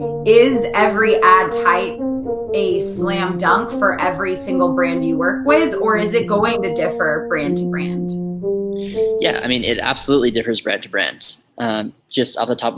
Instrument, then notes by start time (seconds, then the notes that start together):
tuba
0.00 A#3
0.25 A3
0.51 A#3
0.76 G3
1.01 A3
1.49 A#3
1.98 C4
2.25 A#3
2.47 A3
2.70 G3
2.97 F3
3.47 A#3
3.71 C4
3.98 C#4
4.47 C4
5.46 A3
5.70 G3
5.93 F3
6.46 A#3
7.43 F3
8.41 G3
8.93 A3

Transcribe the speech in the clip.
is every ad type a slam dunk for every single brand you work with or is it mm-hmm. going to differ brand to brand yeah i mean it absolutely differs brand to brand um, just off the top of